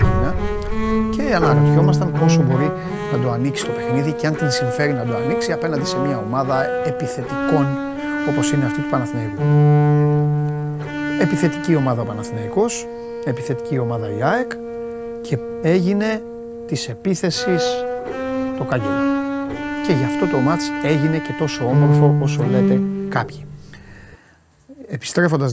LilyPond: \new Staff \with { instrumentName = "double bass" } { \time 4/4 \tempo 4 = 83 fis8 gis8 a4 d4 e8 fis8 | gis4 ais4 b4 ais4 | fis4 b4 cis'4 d'4~ | d'4 d2 d'4~ |
d'8 ais2.~ ais8~ | ais1 | b4 c'4 cis'4 d'4~ | d'2 d4 g4 | }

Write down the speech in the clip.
άμυνα. Και αναρωτιόμασταν πόσο μπορεί να το ανοίξει το παιχνίδι και αν την συμφέρει να το ανοίξει απέναντι σε μια ομάδα επιθετικών όπως είναι αυτή του Παναθηναϊκού. Επιθετική ομάδα ο Παναθηναϊκός, επιθετική ομάδα η ΑΕΚ, και έγινε της επίθεσης το κάγκελο. Και γι' αυτό το ματς έγινε και τόσο όμορφο όσο λέτε κάποιοι. Επιστρέφοντας